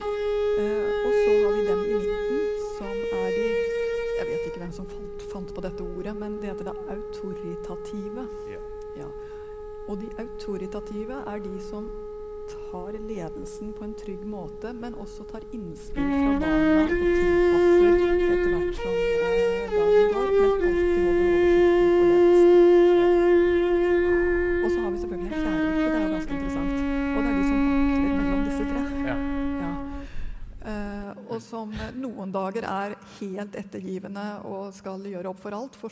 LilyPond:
\new Staff \with { instrumentName = "viola" } { \time 4/4 \tempo 4 = 64 gis'2. ais'4~ | ais'4 gis'2.~ | gis'1~ | gis'1~ |
gis'4 cis'8 dis'8 f'2 | ais'4 gis'8 g'8 f'2~ | f'2. dis'4 | cis'1 | }